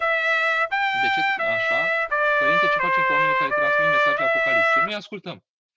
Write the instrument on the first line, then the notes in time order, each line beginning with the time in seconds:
trumpet
0.00 E5
0.70 G5
1.38 E5
2.10 D5
2.79 C5
3.49 D5
4.17 E5